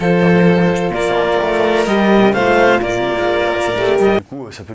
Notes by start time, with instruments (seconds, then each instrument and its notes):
0.00 cello F3, horn F4, violin A4, clarinet C5
0.92 cello A#3, violin A#4, clarinet D5
1.41 cello A3
1.86 cello G3, horn G4, clarinet D#5
2.33 cello A3, horn F4, violin C5, clarinet F5
2.81 cello A#3, violin A#4, clarinet D5
3.76 cello A3, horn G4
3.99 cello G3, clarinet D#5